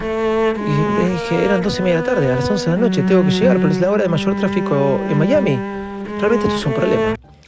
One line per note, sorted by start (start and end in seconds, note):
0.00 0.55 A3
0.55 1.07 G#3
1.07 1.62 A#3
1.65 2.75 B3
2.75 3.85 F#3
3.85 6.05 G3
6.07 6.62 G#3
6.63 7.16 A3